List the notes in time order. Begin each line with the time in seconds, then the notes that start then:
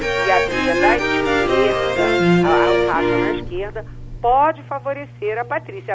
0.00 A#3 A#4 C#5 G5
0.47 C4 D#4 C5 G#5
0.72 D4 F4
0.97 D#4 G4 A#4 G5
1.25 D4 F5
1.46 C4 C5 D#5
1.72 A#3
1.95 A3 F4 F5
2.19 F3
2.44 A#3 A#4 D5
2.93 A#2 D4 F4 A#4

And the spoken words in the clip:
e a briga da esquerda, o racha na esquerda, pode favorecer a Patrícia.